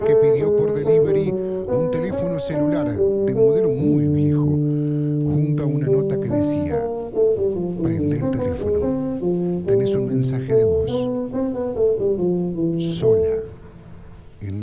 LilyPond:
\new Staff \with { instrumentName = "tuba" } { \time 4/4 \tempo 4 = 143 a4 gis4 a8 g8 fis4 | b4 cis'4 d'4 g4 | a4 d2.~ | d2 g4 d'4 |
ais4 a8 g8 f8 e8 d8 c'8 | b8 gis8 c'4 f4 g4 | c4 a4 b4 c'8 b8 | a8 g8 f4 e4 a4 | }